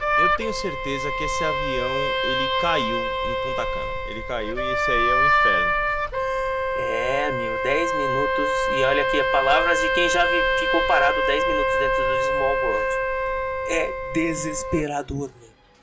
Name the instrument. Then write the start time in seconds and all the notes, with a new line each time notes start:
oboe
0.00 D5
0.39 C5
4.55 D5
6.12 C5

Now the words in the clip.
eu tenho certeza que esse avião, ele caiu em Punta Cana. Ele caiu e esse aí é o inferno. É, meu, 10 minutos. E olha aqui, palavras de quem já vi- ficou parado 10 minutos dentro do Small World. É desesperador, meu.